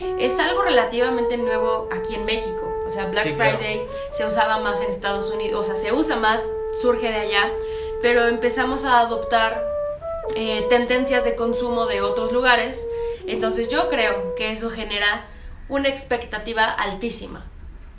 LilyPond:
\new Staff \with { instrumentName = "horn" } { \time 4/4 \tempo 4 = 132 fis'4 b'4 ais'4 b'4 | a'1 | b'8 cis''8 d''4 b'4 a'4~ | a'1~ |
a'1 | cis''4 d''4 e''8 a'8 b'4 | cis''4 b'2. | ais'4 fis'4 b'2 | }